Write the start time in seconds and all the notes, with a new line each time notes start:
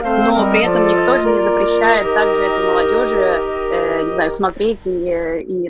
0.00 A3 C4 C5 F5
0.33 G3 A#4 D#5
0.62 F3 F4 A4 D5
0.95 D#5
1.22 A#3 A#4 D5
1.81 D#5
2.00 D#3 G4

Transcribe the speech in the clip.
но при этом никто же не запрещает также этой молодежи не знаю, смотреть и, и